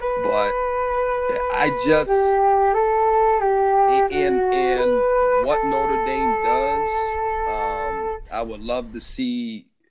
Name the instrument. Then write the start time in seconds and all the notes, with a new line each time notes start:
flute
0.00 B4
2.06 G4
2.73 A4
3.40 G4
4.09 F#4
4.77 B4
5.49 A4